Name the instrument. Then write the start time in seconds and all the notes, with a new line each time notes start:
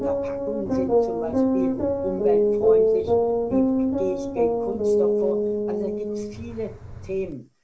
tuba
0.00 C#4
0.69 C4
0.88 A#3
1.33 C4
1.78 C#4
2.18 G#3
2.61 A3
3.07 A#3
3.50 C4
3.92 C#4
4.35 A#3
4.78 G#3